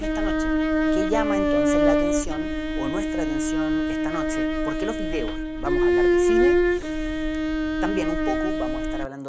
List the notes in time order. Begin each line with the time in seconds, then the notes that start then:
0.00 D#4
1.11 D4
2.29 D#4
5.66 F4
6.82 D#4